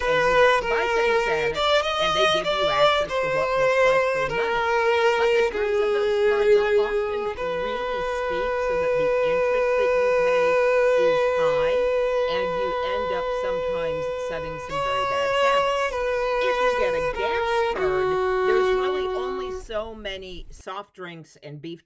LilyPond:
\new Staff \with { instrumentName = "violin" } { \time 4/4 \tempo 4 = 98 b'4 ais'4. d''8 dis''4 | d''4 c''2 ais'4~ | ais'4 gis'2. | b'1~ |
b'1~ | b'1 | cis''2 b'2 | ais'4 fis'2. | }